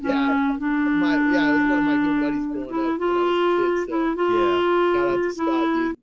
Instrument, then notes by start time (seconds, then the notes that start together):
clarinet
0.00 C#4
0.58 D4
2.68 E4
2.98 F4
3.87 E4
4.15 F4
5.35 E4